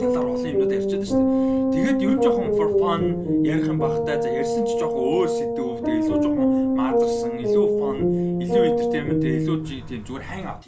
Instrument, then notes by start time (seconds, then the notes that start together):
tuba
0.00 B3
0.52 G3
1.09 C4
2.17 A#3
2.45 G#3
2.70 G3
3.00 F3
3.24 D#3
3.79 A#3
5.83 D#4
6.10 D4
6.36 C4
6.90 A#3
7.42 G#3
7.98 F3
8.49 A#3
9.06 D#3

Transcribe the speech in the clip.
талаар олон юмнууд ярьчаад шүү дээ. Тэгээд ер нь жоохон for fun ярих юм багтай. За ярьсан ч жоохон өөр сэдв. Тэгээ илүү жоохон маазарсан, илүү fun, илүү entertainment, илүү тийм зүгээр hang out